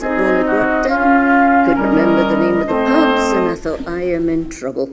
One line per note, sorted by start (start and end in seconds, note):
0.00 0.86 C4
0.00 0.88 D#4
0.00 0.44 G#4
0.00 0.88 D#5
0.47 0.88 F#4
0.86 1.75 C#4
0.86 2.64 C#4
0.86 1.75 F4
0.86 1.76 F5
1.75 2.65 G3
1.75 2.63 A#4
1.75 3.57 D#5
2.66 3.55 A3
2.66 3.55 C4
2.66 3.55 C5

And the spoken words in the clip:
that Ron had worked in, couldn't remember the name of the pubs, and I thought, I am in trouble